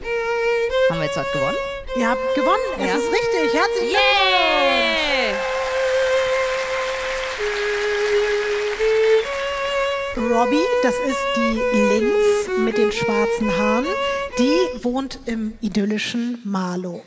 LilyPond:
\new Staff \with { instrumentName = "violin" } { \time 4/4 \tempo 4 = 130 ais'4. c''8 cis''2 | c''2 ais'2~ | ais'8 c''8 cis''2 c''4~ | c''1 |
gis'2. a'4 | cis''2 b'2 | cis''4 b'4 gis'4 fis'8 gis'8 | ais'4 b'4 cis''4 b'4 | }